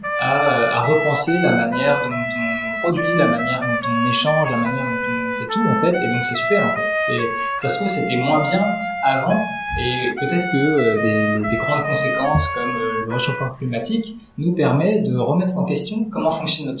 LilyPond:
\new Staff \with { instrumentName = "trumpet" } { \time 4/4 \tempo 4 = 142 d''2 e''4 fis''4 | b'4 e''2 d''4 | e''8 d''8 cis''4 d''8 cis''8 b'4~ | b'4 a'4 fis''4 e''4 |
dis''4 cis''4 f''2~ | f''2 gis''2 | fis''4. e''8 dis''4 e''4 | dis''4 cis''2 b'4 | }